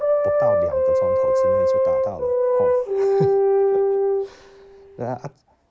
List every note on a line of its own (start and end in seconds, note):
0.00 0.71 D5
0.71 2.14 C5
2.18 2.86 B4
2.86 4.29 G4